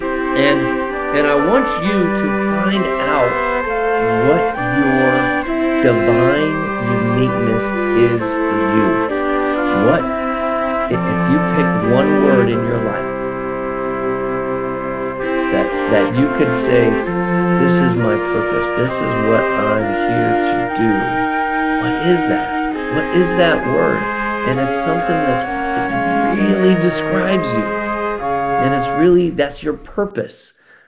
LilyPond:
<<
  \new Staff \with { instrumentName = "flute" } { \time 4/4 \tempo 4 = 66 c''4 d''2 e''4 | f''4 g''4 e''4 d''4~ | d''4 c''4 d''4 e''4 | d''4.~ d''16 c''2~ c''16~ |
c''2.~ c''8. d''16~ | d''8. dis''4 f''4 g''4~ g''16 | fis''4 gis''2 f''4 | fis''8 f''8 dis''2 f''4 | }
  \new Staff \with { instrumentName = "trumpet" } { \time 4/4 g'4. a'8 b'4 c''4~ | c''4 d''4 c''2 | b'4 a'4 g'8 f'8 e'4 | a'4 g'8. e'2~ e'16~ |
e'8. g'4 f'8 g'8 a'4 ais'16~ | ais'8. c''4 ais'2~ ais'16~ | ais'4 gis'4 c''4 cis''4~ | cis''2 c''4 cis''4 | }
  \new Staff \with { instrumentName = "viola" } { \time 4/4 e'4 d'4 g'2 | a'4 d'4 e'8 f'8 g'4~ | g'8 f'8 e'4 d'4 c'4~ | c'4 b8. g2~ g16~ |
g8. e'8 d'8 c'4 f'4~ f'16~ | f'8. g'4 f'4 dis'4~ dis'16~ | dis'2 gis'2 | cis'4 ais'4 gis'2 | }
  \new Staff \with { instrumentName = "cello" } { \time 4/4 c'4 b4 g4 c'8 b8 | a4 b4 c'4 g4~ | g4 a4 b4 c'4 | f4 g8. c2~ c16~ |
c8. c'8 ais8 a4 f4 ais16~ | ais8. c'4 d'4 dis'4~ dis'16~ | dis'4 c'4 gis4 cis'8 c'8 | ais8 gis8 fis8 dis8 gis4 cis4 | }
>>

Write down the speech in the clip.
and and i want you to find out what your divine uniqueness is for you what if you pick one word in your life that that you could say this is my purpose this is what i'm here to do what is that what is that word? And it's something that's, it really describes you. And it's really, that's your purpose.